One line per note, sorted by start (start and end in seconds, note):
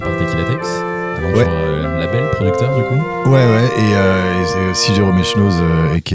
0.00 0.60 E3
0.00 0.59 G4
0.00 1.18 C5
0.00 0.57 E5
0.57 1.19 F3
0.57 1.20 A4
0.57 1.77 D5
1.19 1.77 G3
1.19 2.39 G4
1.19 1.79 B4
1.77 2.07 C4
1.77 2.99 C5
1.77 2.41 E5
2.10 2.38 A#3
2.38 2.68 A3
2.38 2.98 C4
2.38 3.31 F5
2.72 3.00 G3
2.98 3.60 F3
2.98 5.97 F4
2.98 3.29 A#4
3.29 3.60 A4
3.29 3.61 D#5
3.60 5.97 A#3
3.60 5.97 A#4
3.60 5.97 D5